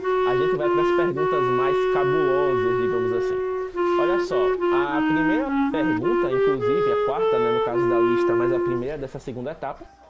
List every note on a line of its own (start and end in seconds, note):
0.00 0.57 F#4
0.58 1.13 F4
1.13 3.70 F#4
3.73 4.27 F4
4.27 4.56 F#4
4.57 4.86 F4
4.86 5.44 D#4
5.44 5.70 C#4
5.70 5.98 D#4
6.01 6.28 F4
6.28 6.57 G4
6.57 7.14 G#4
7.14 7.70 A4
7.70 8.85 F4